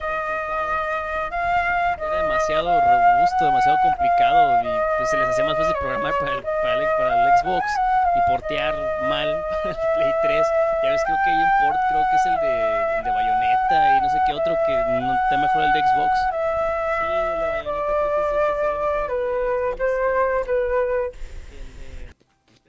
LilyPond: \new Staff \with { instrumentName = "flute" } { \time 4/4 \tempo 4 = 91 dis''2 f''4 dis''4 | f''4 fis''4 f''4 dis''4~ | dis''8. cis''4 dis''4 f''8 fis''16 gis''16 fis''16~ | fis''16 f''8 dis''2 e''4~ e''16~ |
e''8. g''4 fis''4 e''4 fis''16~ | fis''8. g''8 fis''8 e''4 fis''4~ fis''16~ | fis''8. e''2 d''4~ d''16~ | d''4 b'4 c''4 b'4 | }